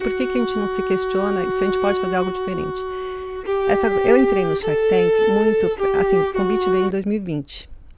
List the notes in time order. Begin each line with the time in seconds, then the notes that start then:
0.00 F#4
3.45 G4
4.62 A4
5.77 G4
6.35 F#4